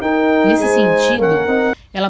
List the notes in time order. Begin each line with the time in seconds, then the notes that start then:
0.00 D#4 A#4 G5
0.57 G#3 C5 G#5
1.17 A#3 C#4 A#4 F#5
1.47 C4 D#4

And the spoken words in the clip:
Nesse sentido, ela